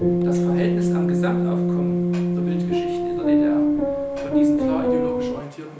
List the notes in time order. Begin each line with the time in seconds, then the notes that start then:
0.00 F3
2.70 F4
3.23 D4
3.78 C#4
4.31 D4
4.58 C4
4.82 B3